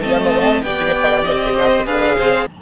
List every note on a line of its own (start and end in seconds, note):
0.00 0.62 A3
0.00 0.64 C4
0.00 0.63 D#5
0.00 0.62 A5
0.62 1.24 B3
0.62 1.86 G4
0.62 1.55 D5
0.62 1.23 G5
1.23 1.86 C4
1.23 1.85 D#5
1.55 1.85 C5
1.85 2.17 D4
1.85 2.47 G#4
1.85 2.16 B4
1.85 2.47 F5
2.16 2.47 C4
2.16 2.47 C5